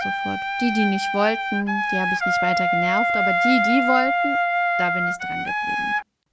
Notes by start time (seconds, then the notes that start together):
0.00 G5
1.66 G#5
2.20 F5
5.19 F#5
5.46 G#5